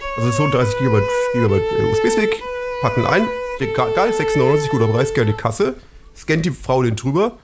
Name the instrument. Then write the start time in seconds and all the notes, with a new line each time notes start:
violin
0.00 C#5
0.60 B4
1.48 A4
2.40 B4
3.60 A4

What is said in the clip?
Also 32 Gigabyte, Gigabyte äh, USB-Stick, packen ein. Geil, 6,99, guter Preis, gerne Kasse. Scannt die Frau den drüber.